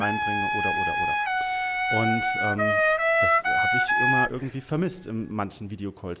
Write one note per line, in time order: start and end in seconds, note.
0.00 1.26 G#5
1.26 2.55 F#5
2.58 2.98 D#5
2.98 3.41 E5
3.43 3.87 F#5
3.87 4.30 G#5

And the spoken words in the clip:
reinbringe oder, oder, oder. Und ähm, das habe ich immer irgendwie vermisst in manchen Videocalls.